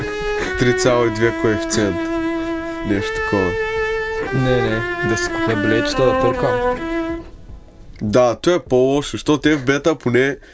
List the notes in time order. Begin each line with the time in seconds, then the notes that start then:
0.00 G#4
0.45 F#4
0.89 E4
2.95 A4
4.26 G4
4.68 F4
5.30 E4
5.52 D4
5.92 C4
6.34 B3
6.77 E4